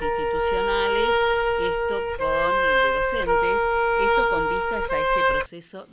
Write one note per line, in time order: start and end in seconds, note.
0.00 2.18 A#4
2.19 3.26 C5
3.26 4.88 A#4
4.88 5.43 C5